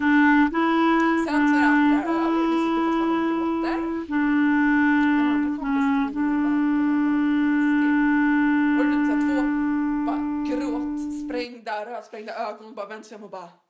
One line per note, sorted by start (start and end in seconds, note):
0.00 0.49 D4
0.51 1.27 E4
1.28 2.02 D4
2.02 4.06 E4
4.08 5.59 D4
5.59 6.10 C#4
6.11 11.45 D4